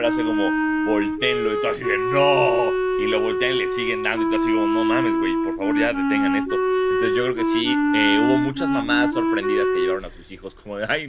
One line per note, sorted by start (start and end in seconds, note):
0.00 1.17 D#4
1.17 1.76 G#4
1.80 4.13 F#4
4.13 5.58 E4
5.58 5.87 D4
5.90 6.46 C#4
6.46 7.34 F#4
7.34 7.63 E4
7.63 8.51 D4
8.54 8.84 C#4
8.84 9.11 D4
9.11 9.39 E4
9.39 9.98 F#4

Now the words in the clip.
le hace como, volteenlo, y tú así de, no, y lo voltean y le siguen dando, y tú así como, no mames, güey, por favor ya detengan esto. Entonces yo creo que sí, eh, hubo muchas mamás sorprendidas que llevaron a sus hijos como de, ay,